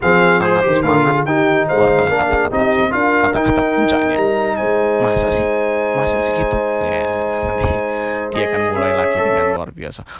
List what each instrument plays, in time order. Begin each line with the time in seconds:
0.01 tuba F3, trombone C4, horn G#4, trumpet F5
0.40 trombone G#4, trumpet C5, horn C5
0.62 tuba D#3, trombone G4
0.82 tuba D3, trombone F4, horn A#4, trumpet F5
1.04 horn G#4
1.24 tuba D#3, trombone D#4, horn G4, trumpet G5
1.67 tuba G#3, horn C5, trumpet F5
2.07 tuba A#3, trombone D4, horn A#4
2.27 horn G#4
2.49 tuba C4, trombone D#4, horn G4, trumpet D#5
2.90 tuba D4, trombone F4, horn A#4, trumpet F5
3.33 trombone D#4, tuba D#4, trumpet G5
4.16 tuba G3, trumpet A#5
4.56 tuba G#3, horn C5, trumpet G#5
8.32 trombone G#4, trumpet D#5
8.74 tuba C#4, horn C#5, trumpet E5
9.17 trombone A4